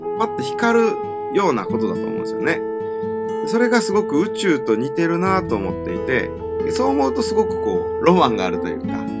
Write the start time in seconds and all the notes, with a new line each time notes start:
0.01 G#4
1.62 A4
5.59 B4
6.39 A4